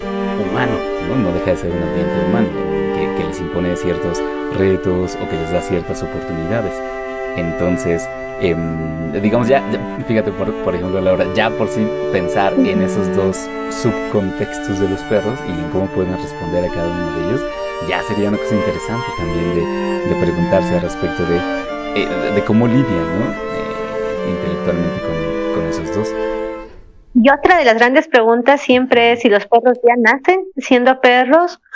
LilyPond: <<
  \new Staff \with { instrumentName = "violin" } { \time 4/4 \tempo 4 = 72 d''2 c''4 ais'4 | a'2 f''4 e''4~ | e''1~ | e''4 d''2. |
e''4 fis''2 a''4~ | a''4 ais''4 c'''4. ais''8 | a''4 g''4 f''4 e''4~ | e''4 d''2 c''4 | }
  \new Staff \with { instrumentName = "violin" } { \time 4/4 g'2 a'4 g'4 | fis'2 g'2~ | g'2. b'4 | a'1~ |
a'1 | d''2 c''8 ais'8 c''4~ | c''4 d''4. c''8 b'4 | c''2 b'4 a'4 | }
  \new Staff \with { instrumentName = "viola" } { \time 4/4 ais8 c'8 d'4 dis'8 d'4.~ | d'2. c'4~ | c'2. d'4 | cis'4 fis'2. |
cis'4 d'2. | f'4 g'2 f'4~ | f'8 e'8 d'8 cis'8 d'4 e'4 | a'2 e'2 | }
  \new Staff \with { instrumentName = "cello" } { \time 4/4 g8 a8 ais4 fis4 g4 | d'2 b4 c'4~ | c'4 c2 g4 | a4 d2 fis4 |
a4 d'4 d2 | d'4 ais4 a8 ais8 a8 g8 | f4 ais4 a4 gis4 | a4 fis4 gis4 a4 | }
>>